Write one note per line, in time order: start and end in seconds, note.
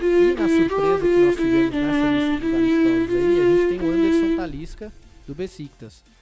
0.00 0.34 F4
0.38 0.69 E4
0.69 1.01 G4
1.01 1.35 F4
1.38 1.71 E4
1.71 2.40 D4
2.41 3.08 E4
3.08 3.76 F4
3.80 4.49 E4